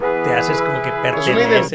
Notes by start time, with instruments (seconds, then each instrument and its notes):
0.00 bassoon E3, trombone B3, saxophone G#4, trumpet B4
0.55 trombone E4
1.10 bassoon C#3, trumpet C#5
1.40 saxophone A#4